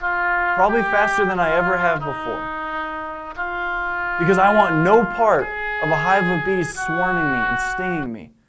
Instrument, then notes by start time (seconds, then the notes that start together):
oboe
0.00 F4
0.67 G4
1.35 F4
1.99 D#4
3.36 F4
5.39 G#4
6.74 F#4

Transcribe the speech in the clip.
probably faster than I ever have before. Because I want no part of a hive of bees swarming me and stinging me.